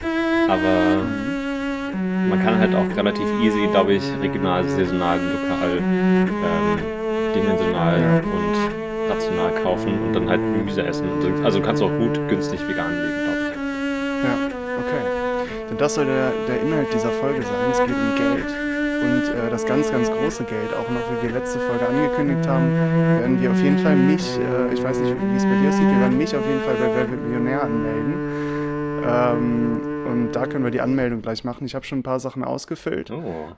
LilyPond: \new Staff \with { instrumentName = "cello" } { \time 4/4 \tempo 4 = 62 e'8 dis'8 cis'4 fis4 gis4 | cis4 cis'4 fis8 gis8 a4 | e8 gis8 a4 a,4 d4~ | d4 d'4 cis'4 b4 |
a2 b8 cis'8 d'4 | a4 ais4 b4 e4 | fis4 b,4 g4 a4 | d1 | }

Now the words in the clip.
Aber Mhm. man kann halt auch relativ easy, glaube ich, regional, saisonal, lokal, ähm, dimensional Ja. und rational kaufen und dann halt Gemüse essen. Und also du kannst auch gut günstig vegan leben, glaube ich. Ja, okay. Denn das soll der, der Inhalt dieser Folge sein. Es geht um Geld. Und äh, das ganz, ganz große Geld, auch noch, wie wir letzte Folge angekündigt haben, werden wir auf jeden Fall mich, äh, ich weiß nicht, wie es bei dir aussieht, wir werden mich auf jeden Fall bei Wer wird Millionär anmelden. Ähm, und da können wir die Anmeldung gleich machen. Ich habe schon ein paar Sachen ausgefüllt, Oh.